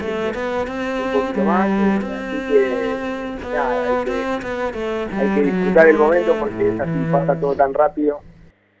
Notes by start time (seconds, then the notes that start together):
0.00 A3
0.33 B3
0.67 C4
1.34 G3
2.01 C4
3.42 B3
4.07 C4
4.42 B3
4.73 A3
5.11 G3
5.44 F#3
5.78 G#3
6.12 A3
6.47 A2
6.82 E3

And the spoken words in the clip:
siempre un poquito más, eh, así que, nada, hay que hay que disfrutar el momento porque es así, pasa todo tan rápido.